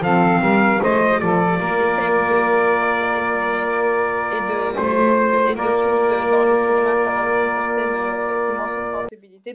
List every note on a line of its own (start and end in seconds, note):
0.00 0.39 F3
0.00 0.82 C4
0.00 0.40 A4
0.00 0.82 F5
0.40 0.80 G3
0.40 0.81 A#4
0.81 1.21 A3
0.81 9.09 F4
0.81 1.20 C5
0.81 1.19 D#5
1.19 1.59 F3
1.19 1.59 A4
1.19 4.75 D5
1.59 4.75 A#3
1.59 4.75 A#4
4.76 5.55 A3
4.76 5.55 C5
4.76 5.56 C5
5.55 9.09 A#3
5.55 9.09 A#4
5.55 9.09 D5